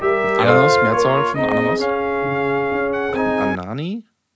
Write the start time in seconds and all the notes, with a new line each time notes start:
0.00 G3 G4 A#4 E5
0.45 A3 F4 C5 F5
0.89 A#3 A#4 C#5
1.34 C4 D#4 G#4 D#5
1.78 C#4 F5
2.22 C#3
2.71 C#4
2.92 F#5
3.13 C4 D#4 G#5